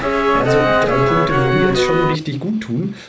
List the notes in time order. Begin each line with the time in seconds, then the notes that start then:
0.00 C#4 G#4 C#5 E5
0.43 C4 A4 D#5 F#5
0.65 G#4
0.87 C#4 C#5 E5
1.07 B3
1.29 A#3 F#4 F#5
1.53 F#3
1.73 B3 B4 D#5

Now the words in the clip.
also drei Punkte würden jetzt schon richtig gut tun.